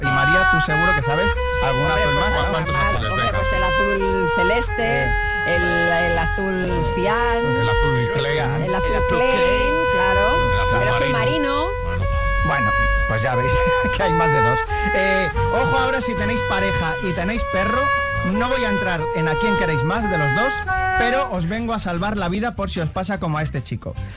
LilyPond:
\new Staff \with { instrumentName = "oboe" } { \time 4/4 \tempo 4 = 90 fis'4 gis'8 ais'8 b'2 | cis''8 dis''8 c''4 ais'4 gis'4~ | gis'2 ais'2~ | ais'4 b'2.~ |
b'2 cis''2 | b'4 a'4 gis'4 ais'4 | b'2 cis''4. b'8~ | b'8 ais'4. gis'4 fis'4 | }